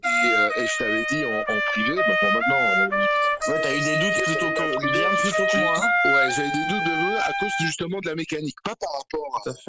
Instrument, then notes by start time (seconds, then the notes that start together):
trumpet
0.03 F5
0.49 D#5
1.46 D5
1.96 D#5
2.40 F5
2.91 D5
3.40 D#5
4.82 D5
5.31 D#5
5.81 F5
6.27 G5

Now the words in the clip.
Et, euh, et je t'avais dit en, en privé, bah, bon, maintenant, évidemment. Ouais, t'as eu des doutes plutôt que privé, bien plutôt que moi. hein. Ouais, j'avais des à cause justement de la mécanique, pas par rapport à-